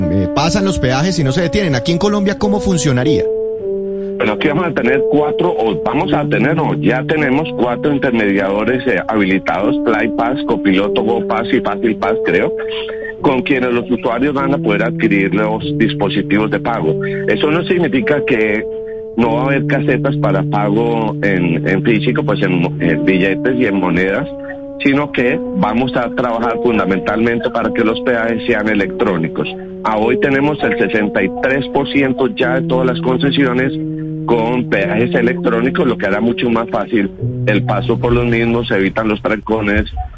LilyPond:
\new Staff \with { instrumentName = "tuba" } { \time 4/4 \tempo 4 = 50 d'4 cis'4 b8 a8 g4 | a4 d4 b4 cis'4 | d'4 g4 a4 fis4 | e4 d4 g4 a4 |
d2. d'4 | cis'4 b4 ais4 b4 | fis4 gis8 ais8 b4 e4 | dis4 f4 fis4 b,4 | }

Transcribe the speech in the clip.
Eh, pasan los peajes y no se detienen. Aquí en Colombia, ¿cómo funcionaría? Bueno, aquí vamos a tener cuatro, o vamos a tener, no, ya tenemos cuatro intermediadores eh, habilitados, FlyPass, Copiloto, GoPass y Fácil Pass, creo, con quienes los usuarios van a poder adquirir los dispositivos de pago. Eso no significa que no va a haber casetas para pago en, físico, pues en, en billetes y en monedas, sino que vamos a trabajar fundamentalmente para que los peajes sean electrónicos. A hoy tenemos el 63% ya de todas las concesiones con peajes electrónicos, lo que hará mucho más fácil el paso por los mismos, se evitan los trancones,